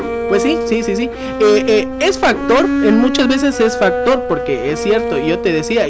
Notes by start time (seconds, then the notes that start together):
0.00 A#3
1.14 C4
2.35 C#4
3.51 B3
4.69 A#3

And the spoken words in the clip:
Pues sí, sí, sí, sí. Eh, eh, es factor, en muchas veces es factor, porque es cierto, yo te decía,